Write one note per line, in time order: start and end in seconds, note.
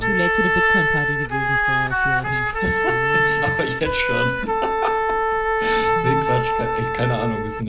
0.01 1.28 A4
1.29 1.89 G#4
1.89 2.21 F#4
2.23 2.54 G#4
2.54 3.81 A4
3.84 4.46 B4
4.46 7.63 A4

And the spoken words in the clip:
ja. too late to the Bitcoin Party gewesen vor vier Wochen. Aber jetzt schon. nee, Quatsch, keine, keine Ahnung, wir sind